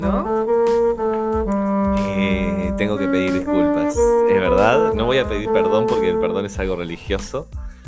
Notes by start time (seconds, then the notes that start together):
0.00 G3
0.23 A3
0.45 A#3
0.96 A3
1.44 G3
2.92 C#4
3.45 D4
3.94 A#3
4.43 B3
4.69 A3
4.94 G#3
5.43 A3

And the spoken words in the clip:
¿no? Eh, tengo que pedir disculpas. Es verdad, no voy a pedir perdón porque el perdón es algo religioso.